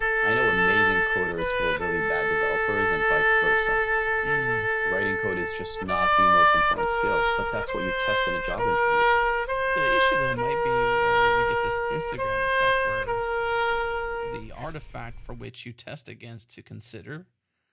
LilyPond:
\new Staff \with { instrumentName = "oboe" } { \time 4/4 \tempo 4 = 133 a'2. b'4 | a'1~ | a'1~ | a'4 d''2 ais'4~ |
ais'4 c''2 ais'4~ | ais'4 c''2 ais'4~ | ais'2. c''4~ | c''4 ais'2. | }